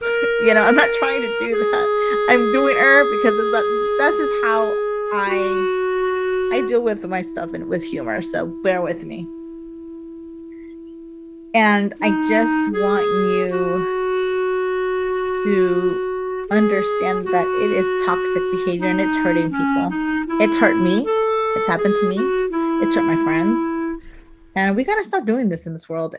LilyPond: \new Staff \with { instrumentName = "clarinet" } { \time 4/4 \tempo 4 = 80 ais'2 gis'2~ | gis'2. fis'4~ | fis'4 e'2.~ | e'1 |
dis'4 gis'4 fis'2~ | fis'2 gis'4 fis'4~ | fis'4 dis'4 cis'8 dis'8 e'4 | a'4 gis'8 fis'8 e'2 | }